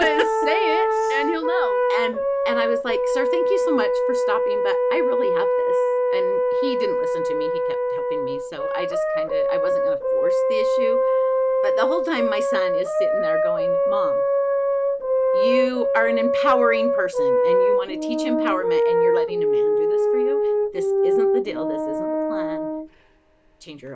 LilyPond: \new Staff \with { instrumentName = "horn" } { \time 4/4 \tempo 4 = 84 a'2 b'4 cis''4 | b'1~ | b'1 | cis''8 dis''8 cis''4 c''2~ |
c''4 cis''4 dis''4 cis''4~ | cis''4 c''4 cis''2 | b'4 dis'4 ais'4 gis'4~ | gis'4 g'4 dis'2 | }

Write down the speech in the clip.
is say it and he'll know. And and I was like, Sir, thank you so much for stopping, but I really have this. And he didn't listen to me. He kept helping me. So I just kind of I wasn't going to force the issue. But the whole time my son is sitting there going, Mom, you are an empowering person and you want to teach empowerment and you're letting a man do this for you. This isn't the deal. This isn't the plan. Change your